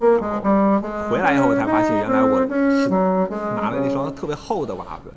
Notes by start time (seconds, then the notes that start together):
0.00 A#3
0.20 G#3
0.43 G3
0.81 G#3
1.22 C#4
1.65 D#4
2.06 C4
2.48 C#4
2.89 F#3
3.29 G#3
3.69 C#3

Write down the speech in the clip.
然后回来以后我才发现，原来我是拿了那双特别厚的袜子。